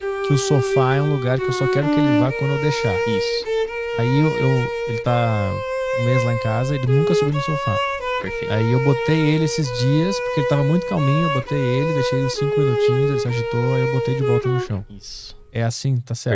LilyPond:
\new Staff \with { instrumentName = "violin" } { \time 4/4 \tempo 4 = 131 g'2. fis'4 | d'4 ais'2~ ais'8 a'8 | ais'2. c''4~ | c''2. gis'4 |
cis''4. b'8 ais'2~ | ais'4 b'2. | cis''4 b'2 gis'4~ | gis'4 ais'2 gis'8 fis'8 | }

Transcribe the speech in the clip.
que o sofá é um lugar que eu só quero que ele vá quando eu deixar. Isso. Aí eu, eu- ele tá um mês lá em casa, ele nunca subiu no sofá. Perfeito. Aí eu botei ele esses dias, porque ele tava muito calminho, eu botei ele, deixei os cinco minutinhos, ele se agitou, aí eu botei de volta no chão. Isso. É assim, tá certo?